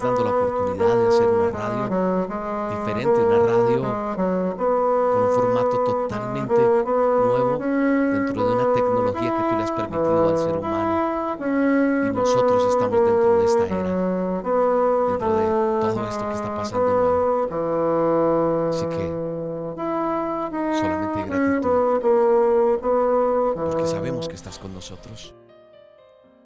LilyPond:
\new Staff \with { instrumentName = "bassoon" } { \time 4/4 \tempo 4 = 79 b4 ais4 gis8 fis8 gis4 | ais4 gis8 fis8 b2 | gis8 ais8 b4 cis'4 b4 | e'4 e4 e'4 cis'4 |
b4 ais4 fis4 b4 | a4 gis4 b4 e4~ | e2 e'4 dis'4 | cis'8 b8 ais4 b4 e4 | }